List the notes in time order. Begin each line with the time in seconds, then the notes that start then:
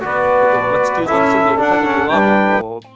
0.00 B3 F#4 B4 D5
1.05 C#4 E4 A4 E5
1.56 D4 F#5
1.82 C#4
2.09 G3 D4 B4 G5